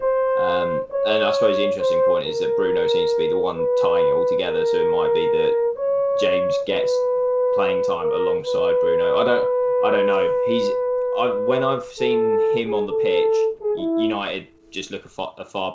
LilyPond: \new Staff \with { instrumentName = "horn" } { \time 4/4 \tempo 4 = 135 c''2 cis''2 | c''4 ais'2. | b'2 ais'2~ | ais'4 cis''2 b'4~ |
b'2 ais'4 b'4~ | b'1~ | b'2. a'4~ | a'8 gis'8 a'4. gis'8 e'4 | }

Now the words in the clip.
Um, and I suppose the interesting point is that Bruno seems to be the one tying it all together. So it might be that James gets playing time alongside Bruno. I don't I don't know. He's I when I've seen him on the pitch, United just look a far, a far